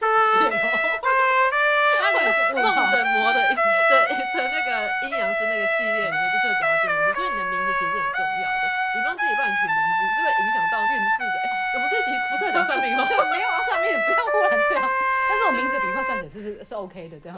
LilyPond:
\new Staff \with { instrumentName = "trumpet" } { \time 4/4 \tempo 4 = 118 a'4 e''4 c''4 d''4 | e''4 fis''4 g''4 e''4 | fis''2 e''2 | fis''4 e''8 d''8 cis''2 |
fis''2 gis''4 a''4~ | a''2 fis''2~ | fis''4 g''4 fis''4 e''4 | d''4 c''2. | }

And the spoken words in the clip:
谢喽。他那个梦枕魔的的的那个阴阳师那个系列里面，就是有讲到这件事，所以你的名字其实是很重要的。你帮自己乱取名字，是会影响到运势的。哎、欸，我们这集不是要讲算命哦？对，没有啊，算命，不要忽然这样。但是我名字笔画算起来是是是 OK 的，这样。